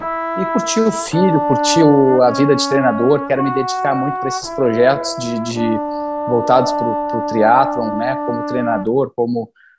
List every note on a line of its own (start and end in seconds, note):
0.00 1.11 E4
1.11 2.22 D4
2.22 3.33 C#4
3.36 4.43 F#4
4.43 5.54 E4
5.54 8.87 D4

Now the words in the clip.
e curtir o filho, curtir o, a vida de treinador, quero me dedicar muito para esses projetos de, de voltados para o triatlon, né? Como treinador, como